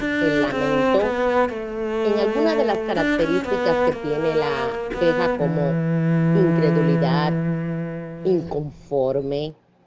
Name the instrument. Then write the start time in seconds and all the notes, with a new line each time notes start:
cello
0.00 D4
0.51 C4
1.01 B3
1.49 A3
2.96 D4
3.22 C#4
3.44 B3
3.92 A#3
4.94 B3
5.39 E3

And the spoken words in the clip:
el lamento. En algunas de las características que tiene la queja como incredulidad, inconforme,